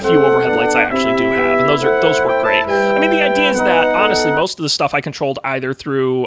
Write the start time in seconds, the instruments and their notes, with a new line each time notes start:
0.00 tuba A3, trombone C4, horn A4, trumpet F#5
0.45 tuba B3, trombone D4
0.90 tuba C4, trombone E4, horn G4, trumpet E5
1.35 tuba B3
1.79 tuba A3, horn C5, trumpet F#5
2.28 trumpet G5
2.44 trumpet A5
2.65 tuba G3, horn B4, trumpet G5
3.53 tuba B3, trombone D#4, trumpet F#5
3.96 horn A4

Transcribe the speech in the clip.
few overhead lights I actually do have, and those are those work great. I mean, the idea is that honestly, most of the stuff I controlled either through